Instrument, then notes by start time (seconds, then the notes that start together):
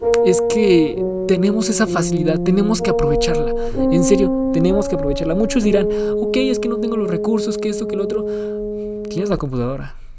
tuba
0.01 A#3
0.94 F#3
1.85 F3
2.78 A#3
3.75 C4
4.67 C#4
5.62 G#3